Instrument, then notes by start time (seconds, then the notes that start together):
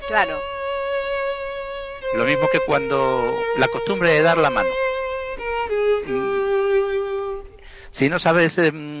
violin
0.00 C#5
2.01 C5
2.68 A#4
4.02 C5
5.38 A#4
5.69 G#4
6.06 G4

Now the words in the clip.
Claro. Lo mismo que cuando la costumbre de dar la mano. Si no sabes, eh,